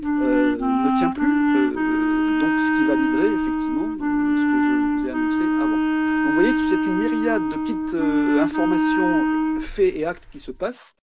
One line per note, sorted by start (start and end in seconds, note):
0.00 0.57 D4
0.57 1.14 C4
1.15 1.72 D4
1.72 3.97 D#4
3.97 5.10 D4
5.10 7.93 D#4
7.96 8.50 D4
8.50 9.63 D#4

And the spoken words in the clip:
ne tient plus. donc, ce qui validerait effectivement ce que je vous ai annoncé avant. Donc, vous voyez, c'est une myriade de petites informations, faits et actes qui se passent,